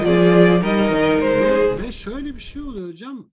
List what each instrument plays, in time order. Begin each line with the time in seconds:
0.00 cello F3, viola F4, violin G#4 D5
0.60 cello G3, viola D#4, violin A#4 D#5
0.89 cello D#3
1.20 cello G#3, violin C5
1.48 violin G#4